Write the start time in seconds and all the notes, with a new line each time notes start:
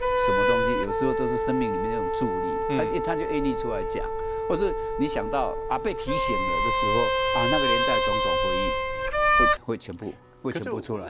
0.00 B4
0.87 A4
6.07 C5
9.12 D5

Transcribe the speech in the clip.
什么东西有时候都是生命里面那种助力，他一他就愿意出来讲，或是你想到啊被提醒了的时候啊，那个年代种种回忆会会全部会全部出来。